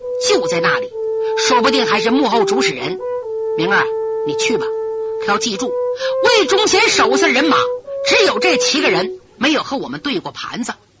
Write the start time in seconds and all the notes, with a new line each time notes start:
0.00 B4
0.91 A4
2.29 G4
2.78 F#4
2.99 B4
3.22 A4
5.53 B4
5.98 C5
6.43 B4
6.69 A4
6.91 G4
7.35 B4
7.84 C#5
8.31 B4
8.74 F#4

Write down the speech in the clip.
就在那里，说不定还是幕后主使人。明儿，你去吧，可要记住，魏忠贤手下人马只有这七个人，没有和我们对过盘子，